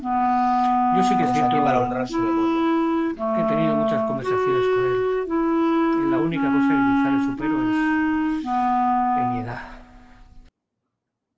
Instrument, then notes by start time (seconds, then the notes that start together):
clarinet
0.00 B3
2.09 E4
3.15 A3
4.22 F#4
5.26 E4
6.31 C#4
7.37 D#4
8.42 B3